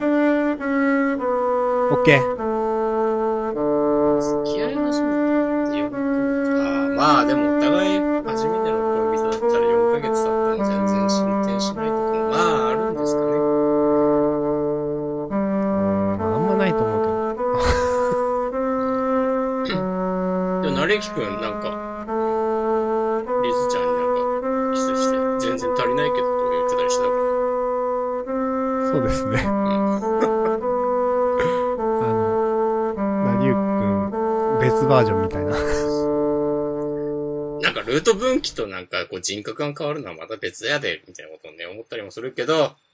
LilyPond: \new Staff \with { instrumentName = "bassoon" } { \time 4/4 \tempo 4 = 51 d'8 cis'8 b4 a4 d4 | d'4 cis'4 d'4 a4 | ais8 a8 g4 a4 d4~ | d4 g8. a4 b4 c'16~ |
c'8. fis4 gis4 a4 b16~ | b8. c'4 b2~ b16 | c'4 g8 a8 b4 a4 | g4 a4 d2 | }